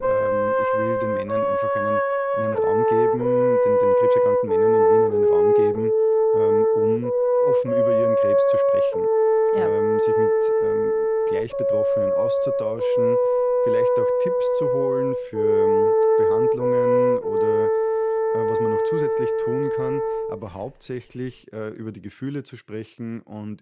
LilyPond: \new Staff \with { instrumentName = "horn" } { \time 4/4 \tempo 4 = 94 c''2 cis''2 | a'4 b'2 a'4 | gis'4 a'2 b'4 | cis''2 a'2~ |
a'2 cis''2 | b'1 | a'2 b'4 a'4~ | a'1 | }